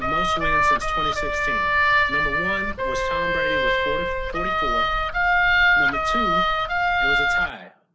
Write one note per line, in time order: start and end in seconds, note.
0.00 0.39 D#5
0.39 0.79 D5
0.80 1.15 D#5
1.15 2.73 D5
2.77 4.33 C5
4.33 5.12 D#5
5.13 5.92 F5
5.92 6.68 D#5
6.68 7.47 F5